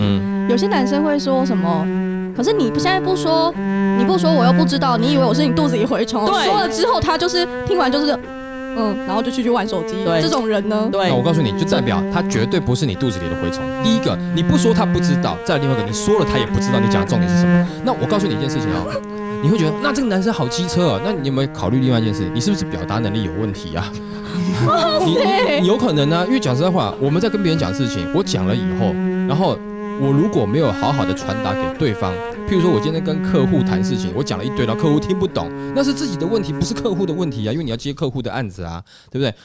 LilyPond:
\new Staff \with { instrumentName = "cello" } { \time 4/4 \tempo 4 = 51 g4 fis4 d4 g8 f8 | e4 a4 b4 c'4 | a4 g2 c'4 | f4 ais8 gis8 g8 f8 dis4 |
gis4 ais4 dis2 | gis2. cis'4 | fis4 gis4 cis'8 c'8 ais8 gis8 | fis4 gis4 cis2 | }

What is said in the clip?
嗯，有些男生会说什么？可是你不现在不说，你不说我又不知道，你以为我是你肚子里蛔虫？对说了之后，他就是听完就是嗯，然后就去去玩手机。对这种人呢，对那我告诉你，就代表他绝对不是你肚子里的蛔虫。第一个，你不说他不知道；再另外一个，你说了他也不知道你讲的重点是什么。那我告诉你一件事情哦，你会觉得那这个男生好机车啊。那你有没有考虑另外一件事情？你是不是表达能力有问题啊？你你你有可能呢、因为讲实在话，我们在跟别人讲事情，我讲了以后，然后我如果没有好好的传达给对方，譬如说我今天跟客户谈事情，我讲了一堆，然后客户听不懂，那是自己的问题，不是客户的问题啊，因为你要接客户的案子啊，对不对？